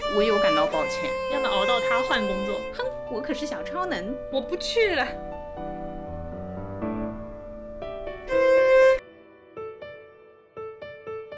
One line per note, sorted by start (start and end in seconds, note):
0.00 0.69 D5
0.71 2.75 C5
2.75 8.26 D5
8.28 8.97 C5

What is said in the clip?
我有感到抱歉，要么熬到他换工作。哼，我可是小超能，我不去了。